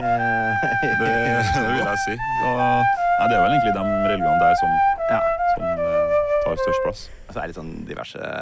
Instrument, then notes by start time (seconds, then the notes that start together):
flute
0.00 F5
0.17 G5
2.17 A5
2.57 G5
2.96 F5
3.78 E5
4.18 F5
4.56 G5
4.97 E5
5.37 F5
5.59 E5
5.76 D5
6.55 C5